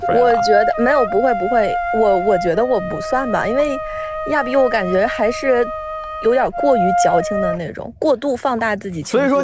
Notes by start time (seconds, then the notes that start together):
0.00 F5
0.72 D#5
1.07 F5
2.52 D#5
6.51 F5
7.19 D#5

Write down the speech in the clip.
弗雷我，觉得没有不会不会，我我觉得我不算吧，因为亚比我感觉还是有点过于矫情的那种，过度放大自己情所以说。